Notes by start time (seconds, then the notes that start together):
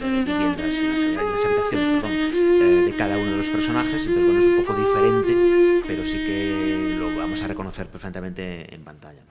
0.00 C4
0.26 D4
0.58 D#4
1.16 G#4
1.72 D4
2.04 D#4
2.32 F4
2.90 D#4
4.06 F4
4.65 G4
5.23 F4
5.84 D#4